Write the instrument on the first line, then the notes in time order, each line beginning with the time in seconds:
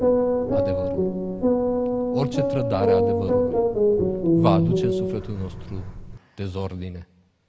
tuba
0.00 B3
0.49 C#4
0.96 F#3
1.41 B3
2.34 C#4
2.80 A#3
3.27 B3
3.53 A#3
3.74 G#3
3.99 F#3
4.22 E3
4.69 F#3